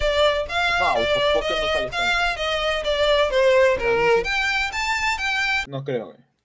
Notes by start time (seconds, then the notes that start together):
0.00 D5
0.48 F5
0.95 D5
1.41 D#5
1.91 F5
2.36 D#5
2.83 D5
3.30 C5
3.79 A#4
4.24 G5
4.72 A5
5.18 G5